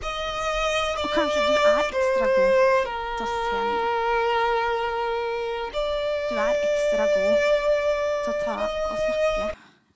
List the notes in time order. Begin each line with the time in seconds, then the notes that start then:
0.02 D#5
0.96 D5
1.92 C5
2.85 A#4
5.73 D5
8.57 D#5